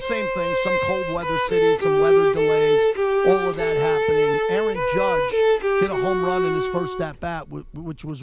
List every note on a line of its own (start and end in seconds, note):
0.00 1.18 C5
1.21 1.49 B4
1.49 1.79 A4
1.80 2.36 G4
2.36 2.94 A4
2.95 3.54 G4
3.57 4.74 A4
4.74 5.31 B4
5.31 5.60 A4
5.61 5.91 G4
5.91 7.09 F#4